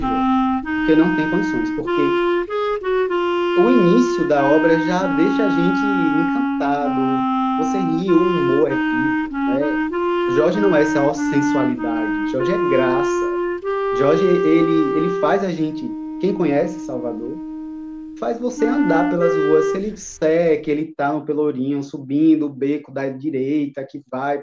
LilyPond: \new Staff \with { instrumentName = "clarinet" } { \time 4/4 \tempo 4 = 97 c'4 dis'2 f'4 | gis'8 fis'8 f'2 dis'4 | cis'2. c'4~ | c'4 f'4 dis'4 cis'8 dis'8 |
f'4 dis'4 d'4 dis'4 | f'2 g'2~ | g'4 dis'2.~ | dis'2 d'4 g'4 | }